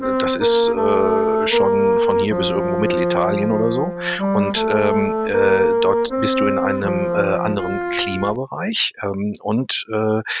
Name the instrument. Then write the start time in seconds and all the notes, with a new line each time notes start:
bassoon
0.00 C4
0.39 A#3
0.75 A3
1.50 A#3
2.29 F3
4.18 G3
4.53 A3
5.31 A#3
6.09 C4
6.82 F3
7.56 F4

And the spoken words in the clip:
das ist äh, schon von hier bis irgendwo Mittelitalien oder so. Und ähm, äh, dort bist du in einem äh, anderen Klimabereich ähm, und äh,